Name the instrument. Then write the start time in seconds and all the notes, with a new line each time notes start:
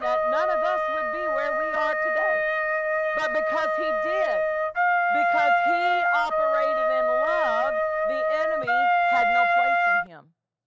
trumpet
0.00 D#5
4.74 F5
6.29 D#5
8.66 F5